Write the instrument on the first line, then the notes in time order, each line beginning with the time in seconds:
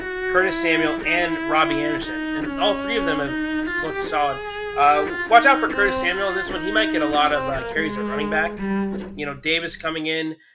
cello
0.00 F#4
0.39 E4
1.03 D#4
1.20 E4
2.03 D#4
2.45 C#4
3.26 D#4
3.66 F4
3.86 G4
4.06 G#4
4.87 G4
5.09 F4
5.29 D#4
5.73 C4
6.09 F4
6.53 D#4
7.16 C#4
7.33 C4
7.55 A#3
7.75 G#3
8.58 G3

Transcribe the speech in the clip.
Curtis Samuel, and Robbie Anderson, and all three of them have looked solid. Uh, watch out for Curtis Samuel in this one. He might get a lot of uh, carries at running back. You know, Davis coming in